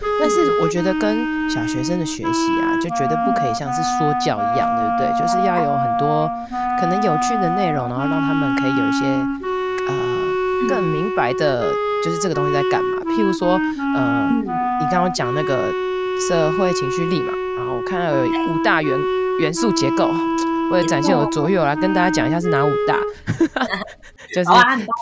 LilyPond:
\new Staff \with { instrumentName = "clarinet" } { \time 4/4 \tempo 4 = 83 gis'4 dis'2 e'4 | ais4 b4 ais2~ | ais4 b2 cis'4~ | cis'4 fis'2. |
gis'4 fis'4 e'8 dis'8 cis'4 | b4 fis'2.~ | fis'4 e'4 fis'4 e'4~ | e'2 dis'4 gis'4 | }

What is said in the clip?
但是我觉得跟小学生的学习啊，就绝对不可以像是说教一样，嗯、对不对？就是要有很多可能有趣的内容，然后让他们可以有一些呃更明白的，就是这个东西在干嘛。譬如说，呃，嗯、你刚刚讲那个。社会情绪力嘛，然后我看到有五大元元素结构，为了展现我的卓越，我来跟大家讲一下是哪五大，就是